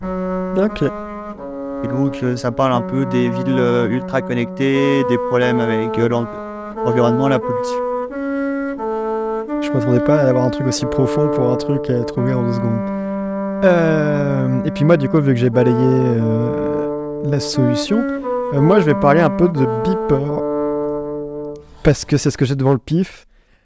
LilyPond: \new Staff \with { instrumentName = "bassoon" } { \time 4/4 \tempo 4 = 89 fis4 gis4 cis2 | fis2. b4 | a4 gis4 a4 b4 | cis'4 a4 d'2 |
d2 g2~ | g2. a4 | d2 d'8 cis'8 b8 a8 | g4 a4 d2 | }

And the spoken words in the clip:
Ok. Et donc, euh, ça parle un peu des villes ultra connectées, des problèmes avec l'en- l'environnement, la pollution. Je m'attendais pas à avoir un truc aussi profond pour un truc à trouver en deux secondes. Euh, et puis moi, du coup, vu que j'ai balayé euh, la solution, euh, moi, je vais parler un peu de Beeper. Parce que c'est ce que j'ai devant le pif.